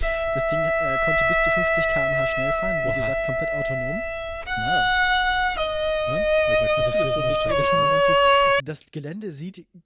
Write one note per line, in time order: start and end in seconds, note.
0.02 4.45 E5
4.45 5.56 F#5
5.57 7.51 D#5
7.51 8.60 C#5